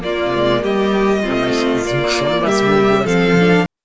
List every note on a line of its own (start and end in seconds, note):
0.00 1.21 A#3
0.00 0.33 A#3
0.00 0.62 F4
0.00 0.64 D5
0.34 0.63 G#3
0.62 1.24 G3
0.62 1.22 G4
0.62 1.85 D#5
1.22 1.82 C4
1.22 2.43 F4
1.29 1.85 A3
1.82 3.04 A#3
1.82 2.42 A#3
1.82 2.46 D5
2.42 3.03 G3
2.42 3.04 G4
2.42 3.06 E5
3.04 3.66 F3
3.04 3.37 C4
3.04 3.65 A4
3.04 3.66 F5
3.39 3.66 D4